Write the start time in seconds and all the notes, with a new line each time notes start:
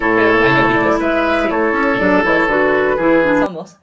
0.00 A2 E4 A4 C#5
0.49 A3
0.74 D5
0.99 G#3 B4 E5
1.49 A3 A4 C#5
1.72 C#4
1.98 F#3 D4 D5
2.23 E3 E4 C#5
2.46 D3 F#4 B4
2.96 E3 E4 G#4
3.23 D4